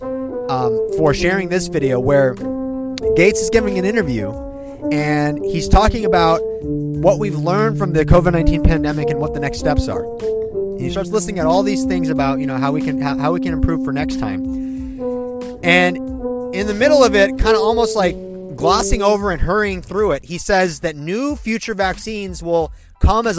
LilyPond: \new Staff \with { instrumentName = "tuba" } { \time 4/4 \tempo 4 = 100 c'8 b8 a8 g8 f4 g4 | c'4 a4 b4 cis'4 | d'4 g4 a4 d4~ | d2 d'4 ais4 |
c'8 ais8 a8 g8 f4 c'4~ | c'1~ | c'4 b4 c'4 b4 | c'4 a4 fis4 g4 | }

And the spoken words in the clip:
um, for sharing this video where Gates is giving an interview and he's talking about what we've learned from the COVID nineteen pandemic and what the next steps are. And he starts listing out all these things about you know how we can how, how we can improve for next time. And in the middle of it, kind of almost like glossing over and hurrying through it, he says that new future vaccines will come as